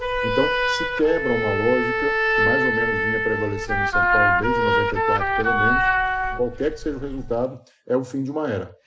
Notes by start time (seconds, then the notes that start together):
0.00 B4
1.03 A4
3.68 G4
3.92 F4
4.42 A#4
4.95 A4
5.19 G4
5.43 F#4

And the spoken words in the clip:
Então, se quebra uma lógica que mais ou menos vinha prevalecendo em São Paulo desde 94, pelo menos. Qualquer que seja o resultado, é o fim de uma era.